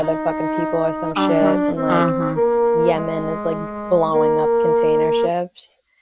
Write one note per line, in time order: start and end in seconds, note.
0.00 1.15 D#4
1.15 1.74 D4
1.75 2.34 C4
2.35 2.94 A#3
2.94 4.12 G#3
4.12 5.29 A#3